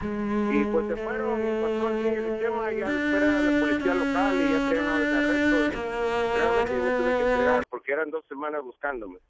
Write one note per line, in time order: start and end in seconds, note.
0.01 0.95 G#3
0.95 2.86 A3
2.86 3.80 D4
3.80 4.75 C#4
4.75 5.71 D4
5.74 6.67 A#3
6.67 7.62 B3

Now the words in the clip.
Y pues se fueron y pasó el, día, el tema ya después era la policía local y ya traían la orden de arresto. Y realmente yo me tuve que entregar porque eran dos semanas buscándome.